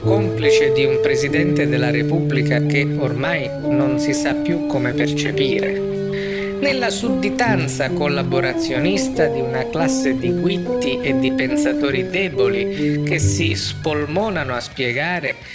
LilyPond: \new Staff \with { instrumentName = "tuba" } { \time 4/4 \tempo 4 = 141 a,4 a2 d4~ | d2.~ d8 cis'8~ | cis'8 d'2. d8~ | d8 g2.~ g8~ |
g8 c'4 c4 f4 f'8 | e'8 d'8 c'8 ais4. c'4 | f4 b4 c'4 d'4 | fis4 g4 d4 g,4 | }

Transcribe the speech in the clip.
complice di un Presidente della Repubblica che ormai non si sa più come percepire, nella sudditanza collaborazionista di una classe di guitti e di pensatori deboli che si spolmonano a spiegare